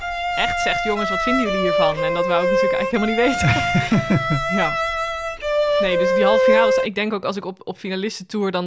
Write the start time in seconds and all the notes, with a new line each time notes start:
0.00 F5
0.96 E5
1.45 D5
1.95 C5
2.94 F5
3.89 E5
5.41 D5
5.88 C5